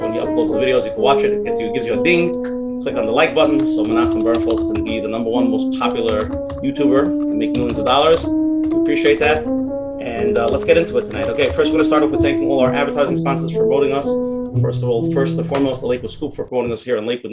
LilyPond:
\new Staff \with { instrumentName = "tuba" } { \time 4/4 \tempo 4 = 124 e'8 dis'8 cis'4 gis4 ais4 | b2 cis'4 dis'4 | e'2 cis'4 c'4 | b4 cis'4 d'2 |
cis'4 dis'4 e'4 ais8 c'8 | cis'4 gis2 cis'4 | dis'4 e'4 b4 e4 | a4 b4 b,4 e4 | }